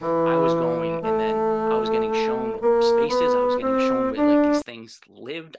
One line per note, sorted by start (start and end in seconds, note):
0.00 1.01 E3
1.01 2.56 A3
2.61 3.08 A#3
3.08 3.59 B3
3.61 4.12 C4
4.16 4.62 D4